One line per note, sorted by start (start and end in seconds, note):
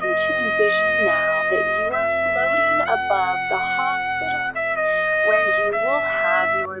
0.00 1.90 D#5
1.91 2.85 E5
2.85 4.52 F#5
4.55 4.76 E5
4.76 5.71 D#5
5.72 6.65 E5